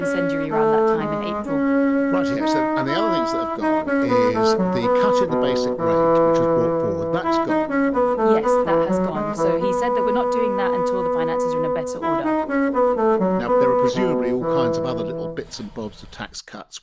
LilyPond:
\new Staff \with { instrumentName = "bassoon" } { \time 4/4 \tempo 4 = 125 cis'4 a4 gis4 cis'4~ | cis'4 dis'4 e'4. dis'8 | cis'8 b8 a8 fis8 b4 b,4 | e2. e'8 dis'8 |
cis'8 b8 a8 b8 e8 fis8 gis8 e8 | b1~ | b4 e'8 dis'8 cis'8 b8 a8 fis8 | b4 b,4 e2 | }